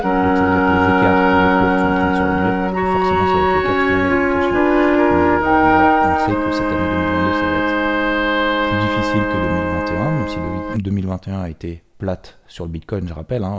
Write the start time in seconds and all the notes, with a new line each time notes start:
0.00 F#3 C#4 A#4 F#5
2.72 F#4 C#5 A#5
3.62 C#4 G#5
4.07 F4
4.52 D4 B4
4.97 A#4
5.40 D#4 G5
6.29 G#3 C5 G#5